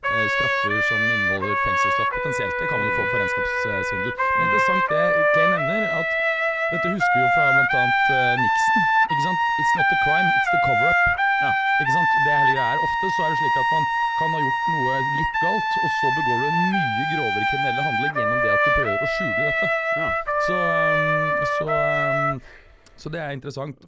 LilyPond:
\new Staff \with { instrumentName = "trumpet" } { \time 4/4 \tempo 4 = 86 cis''4 d''4 cis''4 b'4~ | b'2 c''4 d''4 | e''2 f''4 g''4 | a''4 ais''4 g''4 f''4 |
g''4 a''4 ais''2~ | ais''2 a''2 | g''2 d''4 e''4~ | e''4 d''2 e''4 | }